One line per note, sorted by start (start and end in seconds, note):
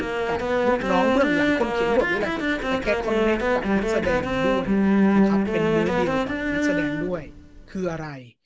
0.00 0.39 A#3
0.39 0.80 B3
0.81 1.21 C4
1.21 1.61 D4
1.61 2.00 A#3
2.00 2.20 F4
2.24 2.39 E4
2.39 2.60 D4
2.62 2.82 C4
2.83 3.03 A#3
3.04 3.40 A3
3.40 3.60 B3
3.64 3.82 G3
3.82 4.02 A3
4.05 4.23 B3
4.23 4.64 C4
4.66 5.46 G3
5.46 5.87 A3
5.87 6.06 B3
6.06 6.27 C4
6.27 7.08 D4